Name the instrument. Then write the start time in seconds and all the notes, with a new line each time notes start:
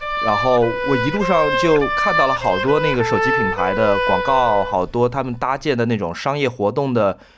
oboe
0.00 D5
0.61 B4
1.19 C5
1.80 D5
2.40 C5
2.67 B4
2.98 A4
3.56 B4